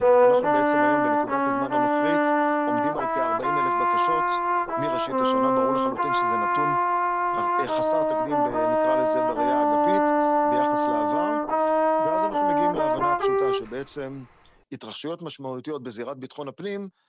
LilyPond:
\new Staff \with { instrumentName = "trombone" } { \time 4/4 \tempo 4 = 141 b4 d'2 cis'4 | d'2. e'4 | f'2. e'4 | c'2 f'2~ |
f'2 dis'4. d'8 | dis'2 d'2~ | d'2. dis'4~ | dis'4 d'4 dis'8 f'8 g'4 | }